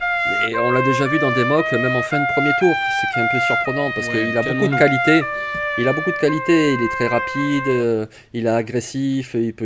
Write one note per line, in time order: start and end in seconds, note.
0.00 0.51 F5
0.53 1.04 C5
1.04 1.56 D5
1.56 2.08 D#5
2.10 2.61 F5
2.61 3.13 G5
3.13 3.65 F5
3.65 4.69 D#5
4.71 5.21 F5
5.21 6.25 D5
6.27 7.83 C5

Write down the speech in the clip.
Mais on l'a déjà vu dans des mocks, même en fin de premier tour, ce qui est un peu surprenant parce qu'il a beaucoup de qualité. Il a beaucoup de qualité, il est très rapide, euh, il est agressif, il peut